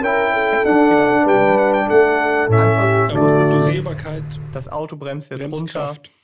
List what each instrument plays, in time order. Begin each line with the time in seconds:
0.00 tuba C#4, trombone E4, horn A#4, trumpet G5
0.33 horn A4
0.64 tuba D4, trombone D4, trumpet F#5
1.22 tuba G3, horn B4, trumpet G5
1.57 trumpet F#5
1.73 trumpet G5
1.86 tuba A3, horn A4, trumpet F#5
2.48 tuba A2, trombone C#4, trumpet E5
2.78 horn G4
3.10 tuba D3, trombone A3, horn F#4, trumpet D5